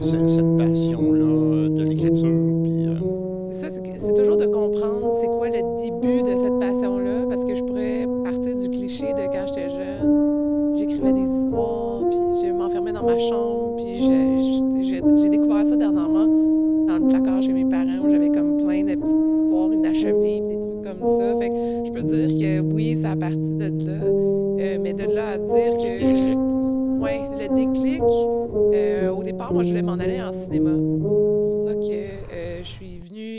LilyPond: \new Staff \with { instrumentName = "tuba" } { \time 4/4 \tempo 4 = 60 e4 dis4 e4 fis4 | gis4 ais4 b2~ | b4 cis'4 d'4 c'8 ais8 | f'4 ais4 c'4 d'4 |
dis'4 c'4 d'4 dis'4 | gis4 ais4 dis2 | g4 gis8 ais8 c'4 cis'8 c'8 | ais8 gis8 fis8 f8 fis8 dis8 gis4 | }